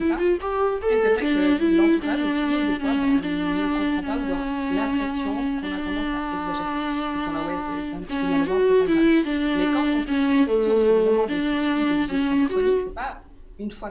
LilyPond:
\new Staff \with { instrumentName = "viola" } { \time 4/4 \tempo 4 = 149 e'8 f'8 g'4 a'4 d'4 | e'4 d'2 cis'4 | d'2 cis'2~ | cis'2 d'2~ |
d'1 | cis'4 fis'4 e'4 d'4~ | d'4 cis'4 a2 | d'2 cis'4 fis'4 | }